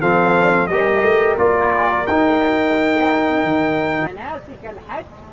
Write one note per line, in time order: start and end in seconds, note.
0.00 0.68 F3
0.00 0.69 C4
0.00 0.68 A4
0.00 0.66 F5
0.66 1.02 G3
0.66 1.37 G4
0.66 4.07 A#4
0.66 1.35 D#5
1.02 1.36 A3
1.37 2.06 A#3
1.37 2.05 F4
1.37 2.06 D5
2.06 3.43 D#4
2.06 4.07 D#4
2.06 4.07 G5
3.43 4.07 D#3